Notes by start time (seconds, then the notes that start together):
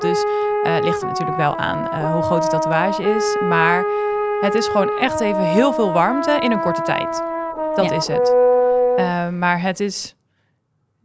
0.00 G#4
1.01 F#4
1.50 E4
2.02 D#4
3.03 G#4
5.05 D#4
6.05 E4
7.55 D#4
8.09 B3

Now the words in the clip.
Dus eh ligt er natuurlijk wel aan eh, hoe groot de tatoeage is. Maar het is gewoon echt even heel veel warmte in een korte tijd. Dat Ja. is het. Eh, maar het is